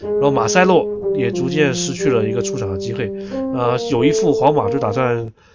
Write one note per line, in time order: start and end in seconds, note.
0.02 1.00 G#3
1.01 1.32 G3
1.32 1.98 F3
1.98 3.30 G3
3.30 3.62 C4
3.62 3.95 A#3
3.97 4.60 A3
4.60 5.26 A#3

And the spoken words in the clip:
然后马塞洛也逐渐失去了一个出场的机会。呃，有一副皇马就打算